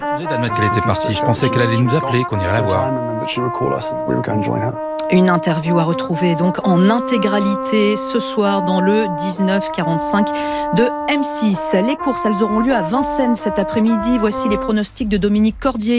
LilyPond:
\new Staff \with { instrumentName = "trombone" } { \time 4/4 \tempo 4 = 130 d'8 dis'8 f'4 dis'8 d'8 c'4 | f'4 dis'2~ dis'16 f'8.~ | f'16 dis'4 d'4 dis'4.~ dis'16~ | dis'16 d'8 c'8 d'4 c'4.~ c'16~ |
c'2~ c'16 d'4.~ d'16~ | d'16 dis'4 d'2~ d'8.~ | d'4 dis'4 f'4. dis'8 | d'4 dis'4 e'4 c'4 | }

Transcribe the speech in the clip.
J'ai d'admettre qu'elle était partie. Je pensais qu'elle allait nous appeler, qu'on irait la voir. Une interview à retrouver donc en intégralité ce soir dans le 1945 de M6. Les courses, elles auront lieu à Vincennes cet après-midi. Voici les pronostics de Dominique Cordier.